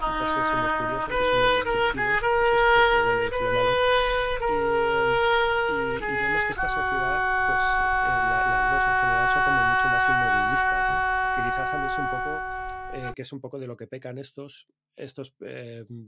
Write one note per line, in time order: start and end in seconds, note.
0.00 1.09 D#4
1.10 1.64 B4
1.65 1.92 A#4
1.96 2.21 G#4
2.21 3.30 A#4
3.31 4.40 B4
4.40 6.00 A#4
6.00 6.55 G#4
6.57 13.11 F#4